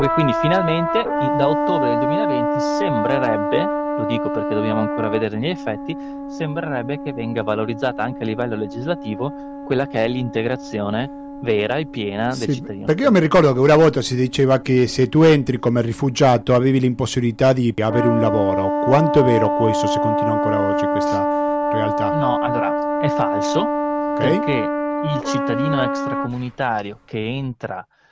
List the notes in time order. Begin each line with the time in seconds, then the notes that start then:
0.00 E4
1.06 D4
5.25 C#4
17.89 D4
25.23 C#4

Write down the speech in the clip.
che quindi finalmente da ottobre del 2020 sembrerebbe, lo dico perché dobbiamo ancora vedere gli effetti, sembrerebbe che venga valorizzata anche a livello legislativo quella che è l'integrazione vera e piena del sì, cittadino. Perché io mi ricordo che una volta si diceva che se tu entri come rifugiato avevi l'impossibilità di avere un lavoro. Quanto è vero questo se continua ancora oggi questa realtà? No, allora è falso okay. perché il cittadino extracomunitario che entra